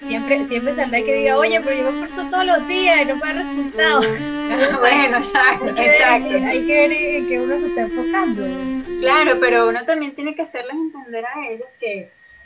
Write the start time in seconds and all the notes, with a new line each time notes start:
0.01 C#4
0.48 B3
0.95 A3
1.61 D4
2.09 C#4
2.34 D4
3.23 C#4
3.73 A3
4.17 D4
4.64 G4
6.06 C4
6.50 E4
6.98 F4
7.90 E4
8.35 C4
8.86 F4